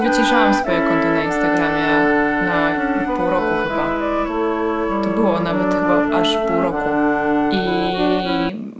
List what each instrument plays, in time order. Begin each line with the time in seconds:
0.00 bassoon B3, clarinet D4, oboe B4, flute G5
0.64 bassoon C#4, clarinet E4, oboe A4, flute E5
1.22 bassoon D4, clarinet D4, flute F#5
1.85 bassoon D3
2.48 bassoon D4
2.75 bassoon C#4
3.06 bassoon B3, oboe B4
3.35 bassoon A3
3.67 bassoon G#3, clarinet E4, flute E5
4.00 flute D5
4.24 bassoon A3, oboe A4, flute C#5
4.89 bassoon G3
5.46 bassoon F#3, clarinet D4, flute D5
5.82 bassoon D3
6.08 bassoon A3, flute E5
6.42 clarinet C#4
6.70 bassoon D3, clarinet D4, flute F#5
7.62 clarinet E4
7.91 bassoon D4, clarinet F#4
8.22 bassoon C#4, clarinet E4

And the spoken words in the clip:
wyciszałam swoje konto na Instagramie na pół roku chyba. To było nawet chyba aż pół roku. I